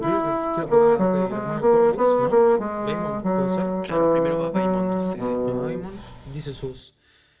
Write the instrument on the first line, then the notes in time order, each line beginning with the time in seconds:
bassoon
0.00 E4
0.70 A#3
0.98 F#3
1.29 G#3
1.60 A#3
1.97 B3
2.30 A#3
2.58 G#3
3.23 F#3
3.89 E3
4.52 F#3
5.17 B2